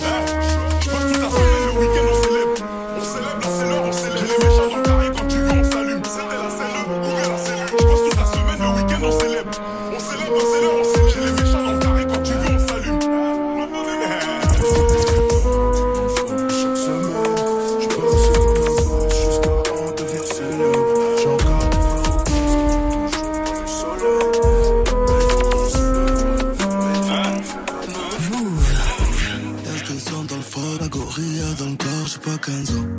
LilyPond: \new Staff \with { instrumentName = "bassoon" } { \time 4/4 \tempo 4 = 70 dis'4 cis'8 b8 ais4 gis4 | f4 ais8 c'8 cis'4 gis4 | f4 ais8 gis8 g8 dis8 gis4 | ais4 c'2 d'4 |
dis'4 ais4 b4 c'4 | a4 ais4 dis2 | ais4 dis'4 d'4 dis'4 | ais4 b4 c'4 g4 | }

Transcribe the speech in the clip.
Je bosse toute la semaine, le week-end on célèbre. On célèbre, là c'est l'heure, on célèbre. J'ai les méchants dans le carré, quand tu veux on s'allume. C'était la cellule, ouvrez la cellule. Je bosse toute la semaine, le week-end on célèbre. On célèbre, c'est l'heure, on célèbre. J'ai les méchants dans le carré, quand tu veux on s'allume. Chaque semaine, je bosse comme un boss jusqu'à en devenir célèbre. J'ai encore des frères au qui toujours pas le soleil. Dans le froid, la gorilla dans le corps, j'ai pas 15 ans.